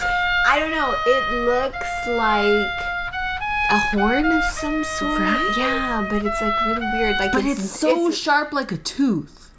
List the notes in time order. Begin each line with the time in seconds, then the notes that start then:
0.00 F5
0.54 D#5
1.72 F5
3.12 F#5
3.40 G#5
3.97 F#5
4.22 F5
4.55 D#5
6.24 E5
6.80 F#5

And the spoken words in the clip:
I don't know. It looks like a horn of some sort. Right? Yeah, but it's like really weird. Like, But it's so it's- sharp like a tooth.